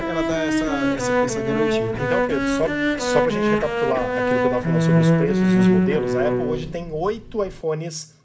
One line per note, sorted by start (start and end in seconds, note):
0.00 0.33 E4
0.33 0.66 D#4
0.66 0.98 C#4
0.98 1.28 B3
1.28 1.94 A3
1.98 2.30 B3
2.30 2.63 C#4
2.66 2.98 D4
2.98 3.28 B3
3.28 3.61 G#3
3.61 3.94 A#3
3.97 4.63 B3
4.63 5.26 E3
5.26 5.92 F#3
5.95 6.61 B2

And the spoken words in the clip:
ela dá essa, essa, essa garantia. Então, Pedro, só, só para a gente recapitular aquilo que eu estava falando sobre os preços e os modelos, a Apple hoje tem oito iPhones,